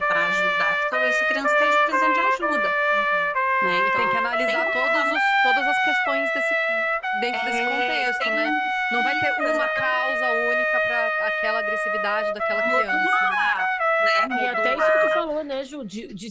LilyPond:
\new Staff \with { instrumentName = "trumpet" } { \time 4/4 \tempo 4 = 126 d''2 dis''4 d''4 | c''4 d''2 c''4~ | c''4 e''4.~ e''16 g''4 fis''16~ | fis''8. e''2 fis''4~ fis''16~ |
fis''4~ fis''16 e''8 fis''2 dis''16~ | dis''1~ | dis''2 e''4 fis''4 | gis''8 fis''8 e''4 fis''8 e''8 dis''4 | }